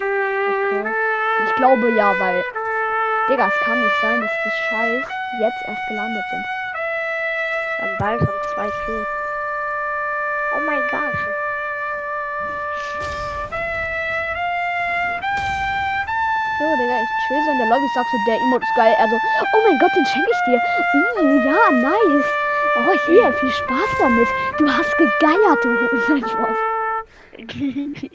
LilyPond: \new Staff \with { instrumentName = "trumpet" } { \time 4/4 \tempo 4 = 71 g'4 a'4 b'4 a'4 | d''4 e''4 fis''2 | e''4. d''2~ d''8~ | d''1 |
e''4 f''4 g''4 a''4~ | a''4 ais''4 a''4 g''4 | f''4 dis''4 d''2 | c''4 d''4 ais'4 a'4 | }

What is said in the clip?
Okay. Ich glaube ja, weil. Digga, es kann nicht sein, dass die Scheiß jetzt erst gelandet sind. Haben Ball von zwei Kills. Oh mein Gott. So, Digga, ich chill so in der Lobby, sag so, der Emote ist geil. Also, oh mein Gott, den schenke ich dir. Mm, ja, nice. Oh, hier, viel Spaß damit. Du hast gegeiert, du. Nein, Spaß.